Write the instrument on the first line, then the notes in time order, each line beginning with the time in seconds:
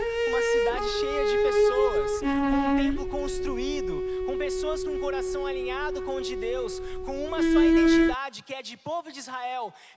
viola
0.00 A#4
0.75 G#4
2.22 C#4
2.96 F#4
7.37 E4